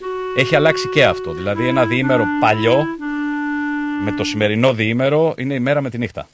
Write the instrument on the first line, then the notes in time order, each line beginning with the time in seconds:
clarinet
0.00 F#4
1.52 E4
1.99 D4
2.48 E4
2.97 D4